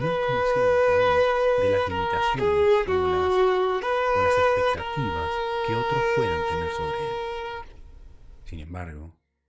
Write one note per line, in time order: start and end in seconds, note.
0.00 1.90 B4
1.90 2.37 A#4
2.39 2.86 G#4
2.87 3.81 F#4
3.81 4.77 B4
4.77 7.63 A#4